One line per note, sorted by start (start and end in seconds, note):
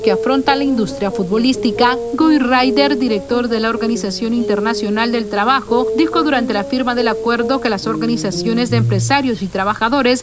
0.00 0.43 A3
0.45 0.66 A#3
0.66 0.87 C4
0.88 1.09 C#4
1.09 1.29 A#3
1.29 1.51 F#3
1.53 1.75 G#3
1.75 2.19 A#3
2.19 2.60 C4
2.60 3.04 G#3
3.06 3.28 C#4
3.28 3.49 C4
3.49 3.70 A#3
3.70 3.92 G#3
3.92 4.35 F#3
4.35 5.65 G#3
5.67 6.11 A3
6.11 6.32 A#3
6.32 6.54 C4
6.54 6.95 C#4
6.95 7.37 A3
7.37 7.81 A#3
7.83 8.26 D#3
8.31 8.68 F3
8.68 9.12 A#2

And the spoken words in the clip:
que afronta la industria futbolística. Guy Ryder, director de la Organización Internacional del Trabajo, dijo durante la firma del acuerdo que las organizaciones de empresarios y trabajadores